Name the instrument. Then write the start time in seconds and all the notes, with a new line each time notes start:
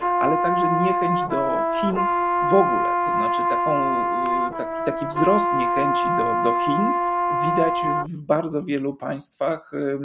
trombone
0.00 F4
1.29 E4
1.95 F4
4.51 E4
5.15 F4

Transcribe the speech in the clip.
ale także niechęć do Chin w ogóle. To znaczy taką, taki, taki wzrost niechęci do, do Chin widać w bardzo wielu państwach